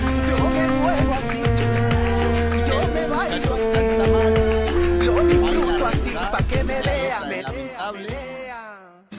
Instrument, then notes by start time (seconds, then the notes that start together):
viola
0.00 C4
1.19 A#3
3.55 A3
4.72 F3